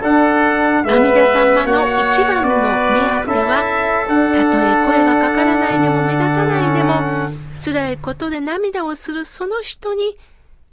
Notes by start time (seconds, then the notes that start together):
0.00 D4 A4 F#5
0.83 G#3 B3 B4 E5
1.64 A#3 F#4 C#5 F#5
2.42 B3 B4 D5
3.25 C#4 E4 A4 E5
4.06 D4 F#5
5.70 D3
6.50 C#4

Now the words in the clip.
阿弥陀様の一番の目当ては、たとえ声がかからないでも目立たないでも、辛いことで涙をするその人に